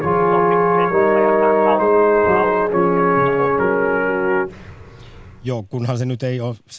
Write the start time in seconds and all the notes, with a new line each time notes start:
0.00 F3 F4 G#4 C#5
0.90 G3 D#4 A#4
1.78 G#3 G#4 C5
2.27 F#3
2.70 F3 C#4 C#5
3.16 C#3
3.58 F#3 A#4
4.05 F#4